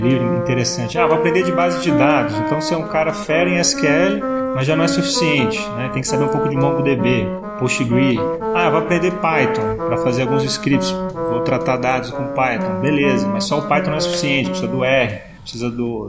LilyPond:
\new Staff \with { instrumentName = "bassoon" } { \time 4/4 \tempo 4 = 129 f2 ais4 c'4 | d'4 dis'4 gis4 cis4 | cis'4 c'4 cis'4 b8 a8 | gis4 a4 e4 fis4 |
gis4 fis8 e8 a4 gis4 | a4 e4 a8 gis8 fis4 | e2 cis4 fis4 | g4 gis8 fis8 f4 fis4 | }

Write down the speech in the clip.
livre interessante. Ah, vou aprender de base de dados. Então você é um cara fera em SQL, mas já não é suficiente, né? Tem que saber um pouco de MongoDB. Postgre. Ah, vou aprender Python para fazer alguns scripts. Vou tratar dados com Python. Beleza, mas só o Python não é suficiente. Precisa do R. Precisa do.